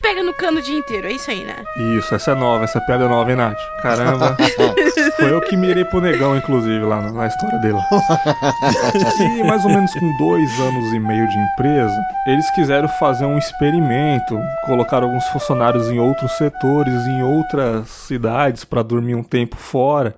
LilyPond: \new Staff \with { instrumentName = "flute" } { \time 4/4 \tempo 4 = 109 cis''2. dis''4 | e''4 fis''4 dis''2 | b'4 dis''4 e''2~ | e''4 fis''4 g''4 ais''4 |
a''4 g''4 a''2 | g''4 fis''4 g''4 fis''4 | e''8 fis''16 g''16 fis''4 e''4 fis''4 | d''4 e''4 fis''2 | }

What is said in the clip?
no cano o dia inteiro, é isso aí, né? Isso, essa é nova, essa piada é nova, hein, Nath? Caramba. Foi eu que mirei pro negão, inclusive, lá na história dele. E mais ou menos com dois anos e meio de empresa, eles quiseram fazer um experimento, colocar alguns funcionários em outros setores, em outras cidades, pra dormir um tempo fora,